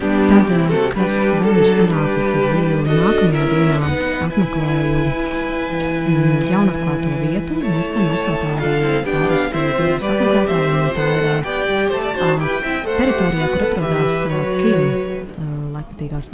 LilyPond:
<<
  \new Staff \with { instrumentName = "violin" } { \time 4/4 \tempo 4 = 126 g'4. a'8 b'4 a'4 | b'2 dis''4 e''4 | fis''4 gis''2.~ | gis''1 |
a''2 f''4 g''8 f''8 | e''4 d''4 e''4 fis''4 | g''4 a''4 g''4 fis''4~ | fis''4 e''4 cis''2 | }
  \new Staff \with { instrumentName = "violin" } { \time 4/4 d'4 e'8 fis'8 g'4 a'4 | g'2 a'4 ais'4 | b'1~ | b'1 |
cis''2 a'4 g'4 | c''4 b'4 c''2 | d''4 c''16 d''16 c''8 b'8 e''8 c''4 | b'1 | }
  \new Staff \with { instrumentName = "viola" } { \time 4/4 b4 c'4 d'2~ | d'2 fis'4 e'4 | dis'4 e'2.~ | e'1~ |
e'2 f'8 e'8 d'4 | e'8 f'8 g'2 a'4 | g'4. fis'8 g'8 e'8 a'8 g'8 | fis'8 a'8 g'4 fis'2 | }
  \new Staff \with { instrumentName = "cello" } { \time 4/4 g4 c4 g4 fis4 | g2 d'4 cis'4 | b4 e'2. | e1 |
a2 d'8 c'8 b4 | c'4 g4 c'4 b8 a8 | b8 g8 a8 d'8 e'8 c'8 a4 | b4 e4 fis2 | }
>>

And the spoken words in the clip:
Tad, uh, kas vēl ir sanācis, es biju nākamajā dienā apmeklēju mm, jaunatklāto vietu. Nesen, nesen tā ir vērusi durvis apmeklētājiem, un tā ir teritorijā, kur atrodas Kim, laikmatīgās